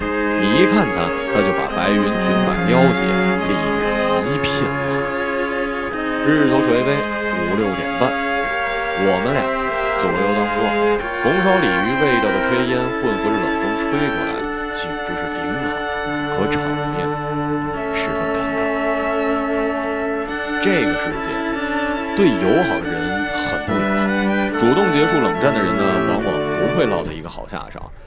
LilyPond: <<
  \new Staff \with { instrumentName = "violin" } { \time 4/4 \tempo 4 = 71 c''4 cis''4 dis''4 f''4 | dis''4 cis''2 dis''4~ | dis''4 f''2 e''4 | f''4 g''2 a''4~ |
a''8 g''8 fis''2.~ | fis''4 e''2. | fis''4 a''4. g''8 fis''4 | e''8 fis''16 g''16 fis''4 e''4 d''4 | }
  \new Staff \with { instrumentName = "trumpet" } { \time 4/4 gis'4. g'8 gis'2~ | gis'1 | c''4 cis''2 c''4~ | c''4 cis''4 c''8 ais'8 a'4~ |
a'1~ | a'1~ | a'1 | b'4 a'4. g'8 fis'4 | }
  \new Staff \with { instrumentName = "cello" } { \time 4/4 dis'4 cis'4 c'4 cis'4~ | cis'8 c'8 f'2 dis'4 | gis'2 g'2 | gis'4 f'4 e'2~ |
e'4 d'2.~ | d'4 cis'2. | d'4 e'8 d'8 e'4 d'4~ | d'2 cis'4 a4 | }
  \new Staff \with { instrumentName = "cello" } { \time 4/4 gis4 ais4 gis8 fis8 f8 fis8 | gis4 cis4 cis'4 c'4 | gis4 cis'4 ais4 c'8 ais8 | gis4 ais4 c'4 cis'4~ |
cis'4 d'2 d4~ | d4 a2. | d'4 cis'2 d'4 | g4 a4 a,4 d4 | }
>>